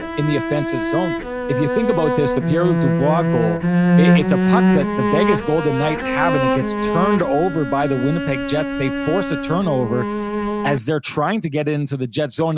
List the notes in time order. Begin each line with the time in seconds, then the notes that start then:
0.00 E4
1.22 B3
2.41 E3
3.62 F3
4.20 F#3
4.82 G#3
5.39 A#3
6.01 C4
6.59 G#3
7.21 C#4
9.62 G#3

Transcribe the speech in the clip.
in the offensive zone. If you think about this, the Pierre Luc Dubois goal, it, it's a puck that the Vegas Golden Knights have, and it gets turned over by the Winnipeg Jets. They force a turnover as they're trying to get into the jet zone.